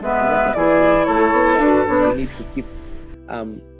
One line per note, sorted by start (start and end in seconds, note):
0.00 0.53 G#3
0.00 0.55 B3
0.00 0.56 B4
0.00 0.53 E5
0.53 1.07 E3
0.53 1.61 E4
0.53 1.06 G#4
0.53 1.04 D5
1.04 1.32 A3
1.04 2.11 A4
1.04 1.56 C#5
1.32 1.58 B3
1.58 1.84 D4
1.58 1.86 F#4
1.58 1.86 B4
1.86 2.14 B3
1.86 2.12 D4
1.86 1.99 C#5
1.99 2.12 D5